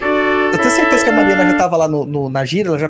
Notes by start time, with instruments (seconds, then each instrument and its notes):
0.00 tuba D4, clarinet F#4, oboe A4, trumpet D5
0.55 tuba C#4, clarinet E4, trumpet E5
1.07 tuba D4, clarinet D4, trumpet F5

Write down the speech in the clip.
eu tenho certeza que a Mariana já estava lá no, no- na gira, ela já